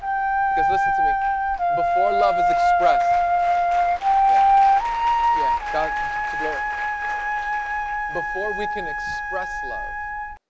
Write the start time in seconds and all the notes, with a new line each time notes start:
0.00 G5
1.58 F5
3.99 G5
4.79 A#5
5.59 G#5